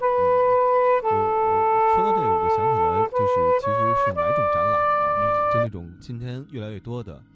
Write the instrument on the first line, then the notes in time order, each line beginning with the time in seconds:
saxophone
0.00 B4
1.01 A4
3.11 B4
3.60 C#5
4.14 D5